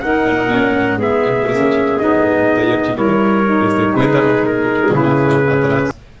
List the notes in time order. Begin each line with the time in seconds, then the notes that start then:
0.00 D#4 A#4 F#5
0.49 C#4
0.97 G#3 B3 G#4 E5
1.47 A#3 C#4
1.98 B3 D#4 D#5
2.94 G3 E4 A#4 C#5
3.45 D#4
3.96 G#3 G#4 B4
4.45 A#4
4.90 C#3 E4 B4
5.44 C#4